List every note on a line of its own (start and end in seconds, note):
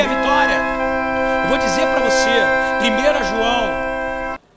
0.00 4.36 C4
0.00 4.36 E4
0.00 4.36 C5
0.00 0.78 G#5
0.78 4.36 G5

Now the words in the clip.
a vitória. Eu vou dizer para você, 1 João